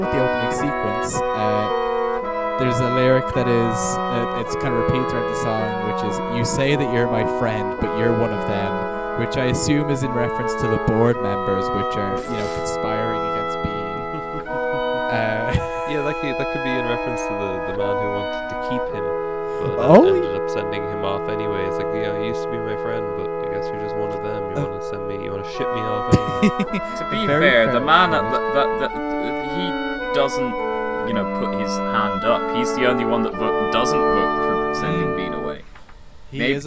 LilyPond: <<
  \new Staff \with { instrumentName = "oboe" } { \time 4/4 \tempo 4 = 54 b'8 cis''8 dis''4 e''4 dis''4 | cis''2 b'2~ | b'4 cis''4 dis''4 e''4~ | e''4 fis''4 gis''2 |
fis''4 e''2.~ | e''2. dis''4 | e''4 cis''4 fis''2 | e''2 d''2 | }
  \new Staff \with { instrumentName = "saxophone" } { \time 4/4 fis'4 b'2.~ | b'4 ais'4 fis'4 gis'4~ | gis'4 a'8 gis'8 fis'4 gis'4~ | gis'4 b'2.~ |
b'1~ | b'1~ | b'4 a'2 b'4~ | b'4 a'8 g'8 fis'2 | }
  \new Staff \with { instrumentName = "trombone" } { \time 4/4 dis'8 e'8 fis'4 e'4 fis'4 | gis'4 fis'8 e'8 dis'4 e'4~ | e'2 b2~ | b4 dis'4 e'2 |
dis'4 gis'2.~ | gis'2. fis'4 | e'2 d'2~ | d'4 cis'4 a2 | }
  \new Staff \with { instrumentName = "bassoon" } { \time 4/4 b,4 b8 ais8 gis4 fis4 | e4 fis4 b,4 e8 fis8 | gis8 e8 a4 b4 e4~ | e4 b4 e'4 dis'4 |
b4 e2.~ | e2. b4 | gis4 a4 d'8 cis'8 b8 a8 | g4 a4 d2 | }
>>